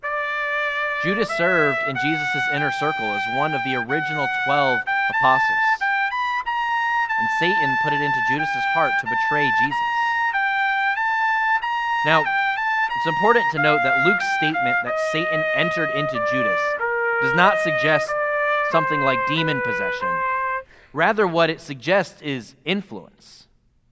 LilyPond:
\new Staff \with { instrumentName = "trumpet" } { \time 4/4 \tempo 4 = 93 d''2 e''4 fis''4 | g''2 fis''4. g''8 | a''4 g''8 b''8 ais''4 a''4~ | a''4 g''4 a''4 ais''4 |
g''4 a''4 ais''4 g''8 a''8 | ais''4 f''4 g''8 f''8 dis''4~ | dis''4 d''4 ais'4 dis''4 | d''4 c''4 b'4 c''4 | }